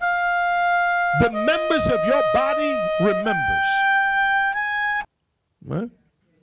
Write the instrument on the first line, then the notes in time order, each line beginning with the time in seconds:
clarinet
0.00 F5
1.32 D#5
3.24 G5
4.53 G#5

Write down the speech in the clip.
The members of your body remembers. Right?